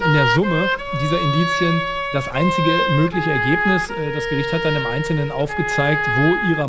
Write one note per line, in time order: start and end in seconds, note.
0.00 0.38 A#4
0.42 0.78 C5
0.78 2.33 C#5
2.33 3.11 C5
3.12 3.88 G#4
3.88 5.44 A#4
5.48 6.64 G#4